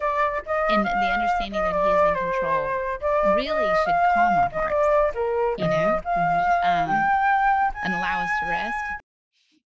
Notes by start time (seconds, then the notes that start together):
0.00 D5
0.46 D#5
0.83 F5
1.51 D#5
1.72 D5
2.14 C5
3.00 D5
3.45 D#5
3.85 F5
4.52 D#5
4.69 D5
5.14 A#4
5.57 D#5
6.04 F5
6.86 G5
7.74 G#5